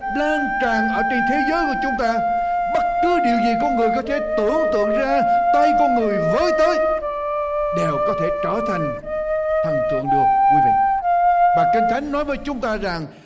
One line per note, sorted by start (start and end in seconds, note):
0.00 2.00 G5
2.01 4.01 F5
4.04 5.04 D#5
5.05 6.00 F5
6.00 7.00 D#5
7.00 9.00 D5
9.01 10.01 D#5
10.02 11.00 G5
11.00 12.00 F5